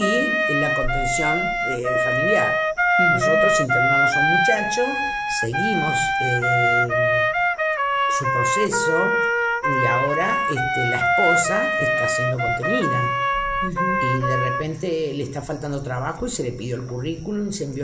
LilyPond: \new Staff \with { instrumentName = "trumpet" } { \time 4/4 \tempo 4 = 131 dis''2 f''2 | dis''2 f''4 dis''4 | f''4 g''4 gis''2 | g''2 f''4 dis''4 |
f''8 dis''8 cis''4 c''4 ais'4~ | ais'4 c''4 cis''4 fis''4 | f''4 dis''2 f''8 dis''8 | cis''2 c''4 cis''4 | }